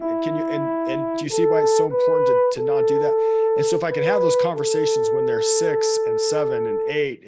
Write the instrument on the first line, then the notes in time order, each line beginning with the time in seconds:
horn
0.00 E4
1.30 A4
1.90 B4
2.56 A4
3.88 B4
4.53 A4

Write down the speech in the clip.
And can you and and do you see why it's so important to, to not do that? And so if I can have those conversations when they're six and seven and eight